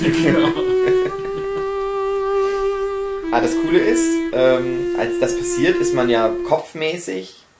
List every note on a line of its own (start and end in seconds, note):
0.00 0.54 E4
0.54 1.08 F#4
1.08 3.22 G4
3.22 4.31 E4
4.33 6.51 F4